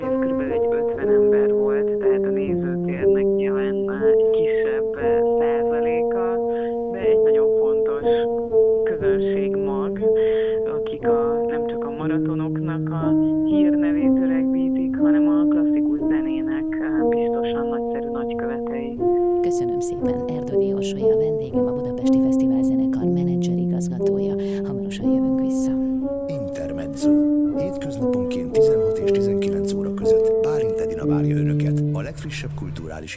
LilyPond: \new Staff \with { instrumentName = "tuba" } { \time 4/4 \tempo 4 = 60 c'8 ais8 gis4 g8 f8 g4 | a4 ais2 a4 | ais8 a8 g4 a4 ais4 | dis4 dis'8 d'8 c'4 d'4 |
dis'4 ais2 f'4 | b8 g8 a8 b8 c'4 f4 | g4 c'4 cis'4 d'8 cis'8 | b8 a8 g4 a4 d4 | }